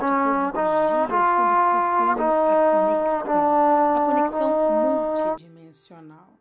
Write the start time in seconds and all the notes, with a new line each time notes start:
0.00 C#4
0.55 D#4
1.09 F4
2.18 D#4
3.26 D4
4.31 D#4